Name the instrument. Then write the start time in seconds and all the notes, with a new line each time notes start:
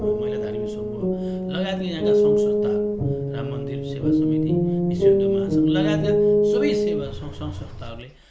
tuba
0.00 G#3
1.00 F#3
2.00 G#3
3.00 C#3
4.02 D#3
4.48 F3
5.00 G3
5.47 D#3
6.01 G#3